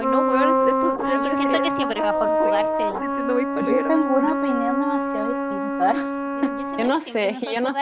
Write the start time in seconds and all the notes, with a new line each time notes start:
0.00 C4
1.00 C#4
1.95 D#4
2.97 C#4